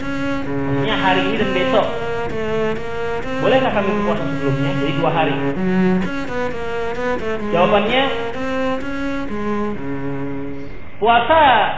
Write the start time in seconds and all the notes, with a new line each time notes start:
0.00 C#4
0.45 C#3
0.88 C#4
1.39 C4
1.83 A#3
2.30 A3
2.76 A#3
3.23 C4
3.70 G#3
4.17 C#4
5.08 C#3
5.55 F#3
6.04 C#4
6.28 B3
6.51 A#3
6.96 B3
7.19 A3
7.40 G#3
7.92 A#3
8.34 C4
8.81 C#4
9.28 G#3
9.75 C#3